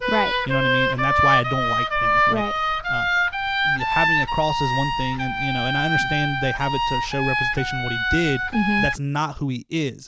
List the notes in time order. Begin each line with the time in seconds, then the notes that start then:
0.00 B4
0.49 C5
0.97 D5
1.43 D#5
1.90 D5
2.36 D#5
2.83 F5
3.32 G5
3.79 A5
4.27 A#5
5.18 G5
6.59 A#5
7.10 G#5
7.57 F#5
8.51 G#5